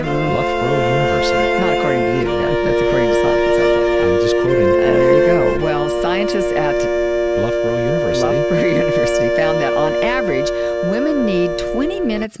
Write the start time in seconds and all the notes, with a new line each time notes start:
0.00 A3 F4 F5
0.06 C5
2.23 A#3 A#4 D5
4.47 A3 C5
5.59 A#3 A#4 D5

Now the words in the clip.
mm. Loughborough University. Not according to you. That, that's according to science. Okay. I'm just quoting. Uh, there you go. Well, scientists at Loughborough University. Loughborough University found that on average, women need 20 minutes